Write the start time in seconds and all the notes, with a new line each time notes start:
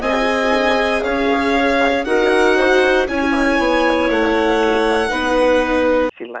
0.00 C4 G#4 D#5 G#5
1.02 C#4 C#5 F5
2.04 D#4 F#4 A#4 F#5
2.56 C5
3.07 C#4 E4 C#5 G#5
3.58 B3
4.09 A3 F#5
5.08 B3 D#4 B4